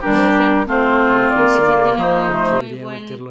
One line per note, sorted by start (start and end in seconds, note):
0.00 0.67 G3
0.00 0.65 D4
0.00 0.65 G4
0.00 0.67 A#4
0.65 1.32 A3
0.65 1.63 C4
0.65 1.98 F4
0.65 1.29 C5
1.29 1.95 D5
1.36 1.96 A#3
1.65 2.31 A#3
1.96 2.61 F3
1.96 2.61 D#4
1.96 2.61 C5
2.31 2.61 A3